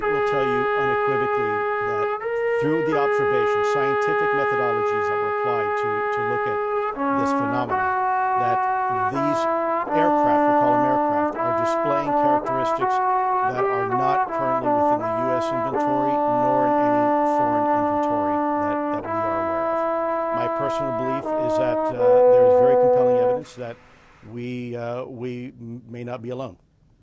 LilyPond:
\new Staff \with { instrumentName = "trombone" } { \time 4/4 \tempo 4 = 82 gis'2. ais'4 | gis'1~ | gis'4. cis'4 fis'4.~ | fis'8 e'4 d'2 e'8~ |
e'8 d'8 e'8 fis'4 g'8 fis'8 e'8 | d'8 e'4 d'2~ d'8~ | d'2 e'2~ | e'4 dis'4 b2 | }